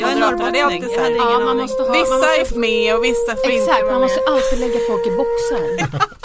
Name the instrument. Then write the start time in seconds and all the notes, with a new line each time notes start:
horn
0.00 F4
0.83 A#4
1.67 C5
2.51 A#4
3.33 C5
4.56 A#4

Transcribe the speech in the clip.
Jag är Moderaterna. Det är alltid norrbottning. Jag hade här. ingen Ja, man måste ha, man Vissa måste, är med och vissa får inte Exakt, vara man med. måste alltid lägga folk i boxar.